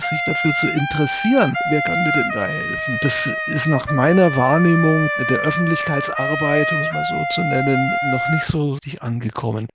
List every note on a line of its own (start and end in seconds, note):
0.02 0.76 F5
0.76 1.52 G5
1.53 2.29 F5
2.29 3.83 D#5
3.87 6.14 D5
6.14 6.91 D#5
6.92 8.46 F5